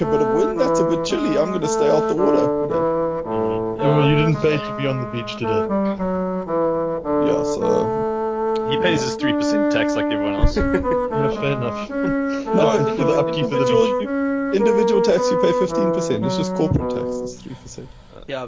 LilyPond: \new Staff \with { instrumentName = "bassoon" } { \time 4/4 \tempo 4 = 111 a4 e4 gis4 a4 | d4 e4 a,4 a4 | gis2 a8 g8 fis4 | e4 d4 a2~ |
a4 d'2~ d'8 cis'8 | b8 a8 gis4 cis'4 a4 | e4 b4 cis'4 ais4 | b4 e4 fis4 b,4 | }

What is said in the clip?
a bit of wind. That's a bit chilly. I'm gonna stay out the water today. Mm. Oh, Yeah. you didn't pay to be on the beach today. Yeah. So He pays his three percent tax like everyone else. Yeah, yeah. fair enough. no for the indiv- upkeep of the individual beach. you, individual tax you pay 15 percent. It's just corporate tax. It's three percent. yeah,